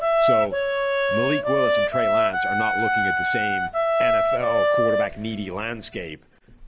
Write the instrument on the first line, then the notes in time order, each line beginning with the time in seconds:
clarinet
0.00 E5
0.51 C#5
1.43 D5
1.91 E5
2.31 F#5
3.73 E5
4.39 D5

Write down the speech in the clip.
So Malik Willis and Trey Lance are not looking at the same NFL quarterback needy landscape,